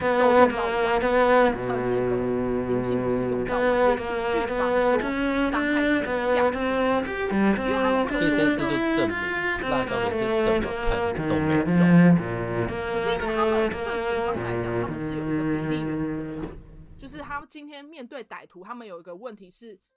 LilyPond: \new Staff \with { instrumentName = "cello" } { \time 4/4 \tempo 4 = 117 b4 ais4 b4 b,4~ | b,2~ b,8. b4 ais16~ | ais8. b4 cis'4 d'4 b16~ | b8. c'4 g'8 g8 c'4 d'16~ |
d'8. e'4 f'4 c'8 ais8 a16~ | a8. ais4 dis4 f4 ais,16~ | ais,8. ais4 a4 ais4~ ais16 | ais,4 dis2. | }